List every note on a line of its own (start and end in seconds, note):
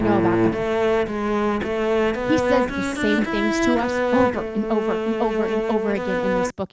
0.00 0.52 A2
0.52 1.06 A3
1.07 1.61 G#3
1.63 2.14 A3
2.14 2.68 B3
2.69 2.96 C#4
2.96 3.23 D4
3.24 3.78 E4
3.79 4.33 B3
4.34 5.96 A3
5.96 6.50 B3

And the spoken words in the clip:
know about God He says the same things to us over and over and over and over again in this book.